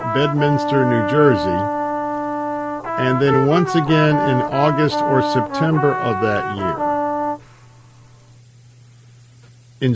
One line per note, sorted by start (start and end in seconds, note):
0.00 0.37 E4
0.37 2.83 D4
2.84 3.26 E4
3.26 3.47 A4
3.50 3.66 G4
3.66 3.86 F#4
3.88 4.09 E4
4.10 4.51 D4
4.51 4.90 E4
4.90 5.49 D4
5.49 5.69 C#4
5.75 6.57 F#4
6.58 6.77 E4
6.77 7.38 D4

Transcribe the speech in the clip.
Bedminster, New Jersey, and then once again in August or September of that year. In